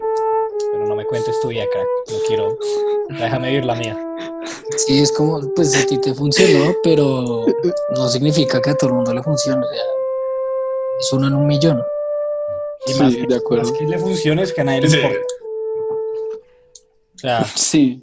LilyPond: \new Staff \with { instrumentName = "horn" } { \time 4/4 \tempo 4 = 117 a'4 gis'4 a'4 b'4 | a'4 gis'4 e'2~ | e'4 a'4. g'4. | a'2 ais'4 d''4 |
c''2 d''4 c''4~ | c''2 d''2~ | d''4 c''8 ais'8 a'2 | b'2 a'2 | }